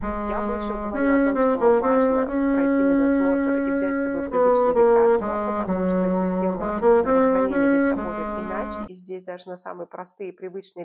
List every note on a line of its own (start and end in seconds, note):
0.02 0.93 G#3
0.93 1.34 C#4
1.34 1.57 C4
1.60 1.81 A#3
1.81 2.26 C4
2.26 4.31 C#4
4.31 4.74 B3
4.74 5.19 A#3
5.19 5.65 G#3
5.66 6.57 F#3
6.59 6.81 G#3
6.81 7.03 A#3
7.04 7.49 C4
7.49 7.95 C#4
7.95 8.86 G#3